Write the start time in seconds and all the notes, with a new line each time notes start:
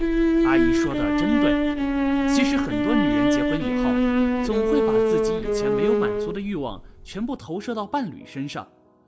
0.00 E4
0.92 D4
1.76 C#4
2.69 D4
3.60 B3
4.51 A3
5.43 G#3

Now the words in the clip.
阿姨说的真对。其实，很多女人结婚以后，总会把自己以前没有满足的欲望全部投射到伴侣身上，